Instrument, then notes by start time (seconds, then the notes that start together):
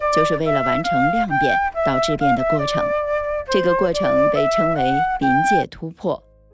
flute
0.00 D5
0.44 E5
0.83 F5
1.29 G5
1.74 E5
2.19 F5
2.38 E5
2.58 D5
3.47 C5
3.93 D5
4.35 E5
4.75 F#5
5.21 G5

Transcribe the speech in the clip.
就是为了完成量变到质变的过程，这个过程被称为临界突破。